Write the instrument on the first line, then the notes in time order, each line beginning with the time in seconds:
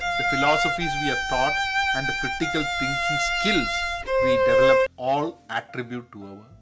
violin
0.00 F5
0.79 G5
2.40 F5
4.06 C5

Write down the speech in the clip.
the philosophies we are taught, and the critical thinking skills we develop all attribute to our